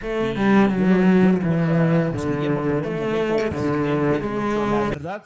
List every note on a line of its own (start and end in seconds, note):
0.02 0.36 A3
0.36 0.69 G3
0.69 1.40 F#3
1.43 2.13 E3
2.13 2.83 D3
2.83 3.52 A3
3.52 4.21 D3
4.21 4.91 G#3